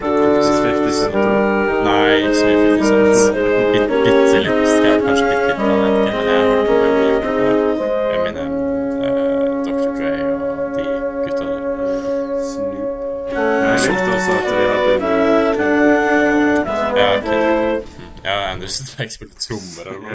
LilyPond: <<
  \new Staff \with { instrumentName = "clarinet" } { \time 4/4 \tempo 4 = 108 a'2 ais'2 | c''4 ais'4 c''4 cis''4 | dis''4 f''4 dis''2~ | dis''2. f''4~ |
f''1~ | f''1 | fis''4 a''4 d''4 e''4 | fis''2 e''8 d''8 c''4 | }
  \new Staff \with { instrumentName = "horn" } { \time 4/4 fis'2 g'2 | gis'4 ais'4 gis'4 g'4 | gis'2 ais'4 gis'4~ | gis'8 g'8 gis'4 c''4 cis''4~ |
cis''1~ | cis''1~ | cis''2 b'4 a'4~ | a'2 b'4 a'4 | }
  \new Staff \with { instrumentName = "cello" } { \time 4/4 d'2. dis'4~ | dis'2. cis'4 | dis'4 cis'2 c'4 | cis'4 dis'4 gis'2~ |
gis'1~ | gis'1 | cis'4 fis'2 e'4 | d'2 b4 e'4 | }
  \new Staff \with { instrumentName = "bassoon" } { \time 4/4 d2 g4 dis4 | gis4 g4 gis4 ais4 | c'4 cis'4 g4 gis4 | ais4 c'4 gis4 cis'4~ |
cis'1~ | cis'1 | a8 gis8 fis4 b4 cis'4 | d'2 gis4 a4 | }
>>